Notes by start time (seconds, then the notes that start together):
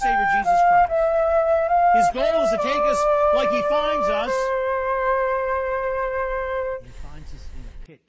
0.00 G5
0.44 F5
0.88 E5
1.68 F5
2.17 E5
2.57 D5
4.25 C5